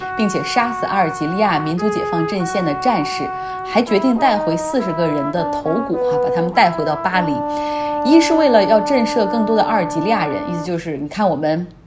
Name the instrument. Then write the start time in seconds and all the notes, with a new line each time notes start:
trombone
0.00 F#4
1.77 G#4
2.38 F#4
3.86 E4
4.17 D#4
4.78 E4
5.35 D4
5.63 C#4
5.91 B3
6.54 E4
7.12 D4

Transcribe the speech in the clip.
并且杀死阿尔及利亚民族解放阵线的战士，还决定带回四十个人的头骨，哈，把他们带回到巴黎。一是为了要震慑更多的阿尔及利亚人，意思就是你看我们